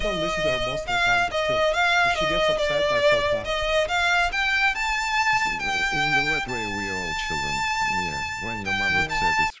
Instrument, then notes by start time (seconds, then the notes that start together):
violin
0.00 D#5
0.87 F5
1.31 D#5
1.73 F5
2.15 D#5
2.57 D5
3.44 D#5
3.88 F5
4.32 G5
4.74 A5
5.59 G5
6.48 A5
8.64 G5
9.09 A5